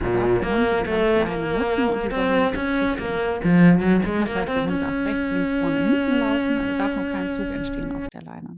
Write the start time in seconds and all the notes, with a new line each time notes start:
0.02 A#2
0.42 A#3
0.86 A3
1.26 A#3
2.10 C4
2.55 C#4
2.98 A#3
3.44 F3
3.79 F#3
4.05 G#3
4.26 A#3
4.47 C4
4.68 C#4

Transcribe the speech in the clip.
Da darf der Hund die gesamte Leine nutzen und die soll nur nicht auf Zug gehen. Das heißt, der Hund darf rechts, links, vorne, hinten laufen. Er darf nur kein Zug entstehen auf der Leine.